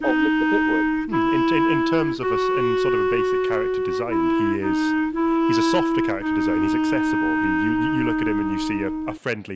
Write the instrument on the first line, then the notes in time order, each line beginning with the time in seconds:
clarinet
0.00 D#4
1.09 E4
2.19 F#4
4.07 E4
4.58 D#4
5.12 E4
6.18 D#4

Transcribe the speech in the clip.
of Mr. Pickwick. Hmm. In, in in terms of a in sort of a basic character design, he is he's a softer character design. He's accessible. He you you look at him and you see a, a friendly